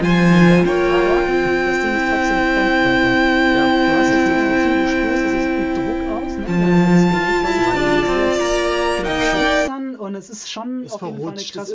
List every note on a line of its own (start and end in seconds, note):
0.00 0.65 F3
0.00 1.93 F4
0.00 0.65 C5
0.00 0.65 G#5
0.65 1.27 A#3
0.65 1.29 C#5
0.65 6.46 G5
1.27 6.43 C4
1.27 7.74 C5
1.93 6.44 E4
6.46 7.12 F3
6.46 9.03 F4
6.46 8.38 A5
7.12 7.43 F4
7.43 7.73 E4
7.73 8.06 D4
7.73 9.03 D5
8.06 8.39 C4
8.38 9.68 A#3
8.38 9.03 A#5
9.03 9.67 D#4
9.03 9.35 D#5
9.03 9.68 G5
9.35 9.67 D5